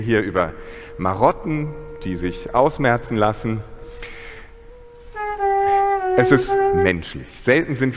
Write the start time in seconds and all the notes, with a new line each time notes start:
0.00 A#4
5.14 G#4
5.37 G4
5.98 F#4
6.46 G4